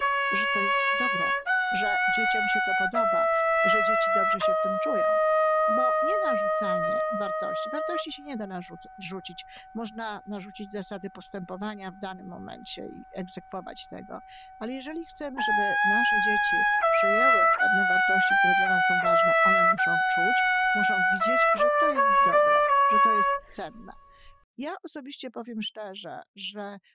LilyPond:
\new Staff \with { instrumentName = "trumpet" } { \time 4/4 \tempo 4 = 82 cis''2 fis''2 | e''2 dis''2~ | dis''2. fis''4~ | fis''1~ |
fis''1~ | fis''4 gis''2 e''4 | fis''4 g''8 fis''8 e''4 fis''4~ | fis''4 e''8 d''8 cis''8 d''8 cis''4 | }